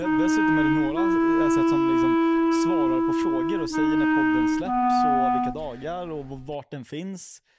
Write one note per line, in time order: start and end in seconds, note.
0.00 0.92 D#4
0.92 3.69 E4
3.69 4.62 D#4
4.62 5.55 B3